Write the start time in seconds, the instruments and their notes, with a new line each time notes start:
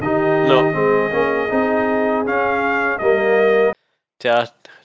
0.00 tuba D#3, trombone D#4, horn G4, trumpet D#5
0.73 tuba G#3, trombone C4, horn G#4
1.11 tuba A#3, trombone C#4
1.50 tuba C4, trombone D#4
2.25 trombone C#4, tuba C#4, trumpet F5
2.98 tuba G3, trombone A#3, horn A#4, trumpet D#5